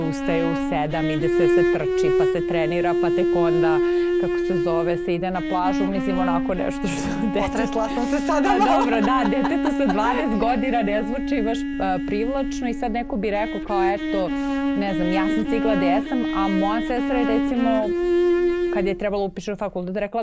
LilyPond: \new Staff \with { instrumentName = "viola" } { \time 4/4 \tempo 4 = 101 cis'4. dis'8 f'4 fis'4 | f'1~ | f'4 dis'8 cis'8 c'4 cis'4~ | cis'1~ |
cis'1~ | cis'2~ cis'8 dis'8 f'8 dis'8 | cis'4 dis'4 cis'4 dis'4~ | dis'8 cis'4 c'8 f'2 | }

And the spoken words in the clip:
ustaje u 7, ide se se trči pa se trenira pa tek onda kako se zove se ide na plažu. Mislim onako nešto što... Dete... Potresla sam se sada pa, dobro, da, detetu sa 20 godina ne zvuči baš uh, privlačno i sad neko bi rekao kao eto, ne znam, ja sam stigla gde sam, a moja sestra je recimo kad je trebalo upiše u fakultet rekla